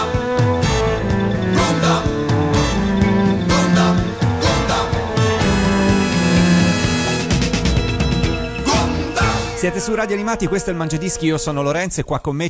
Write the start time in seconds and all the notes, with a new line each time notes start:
0.03 B3
0.66 A3
1.01 G3
1.35 F#3
1.67 E3
2.02 D3
2.71 G3
3.37 F3
4.07 A#3
5.07 A3
5.40 G3
6.07 F3
6.75 A#3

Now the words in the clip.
Siete su Radio Animati, questo è il Mangiadischi, io sono Lorenzo e qua con me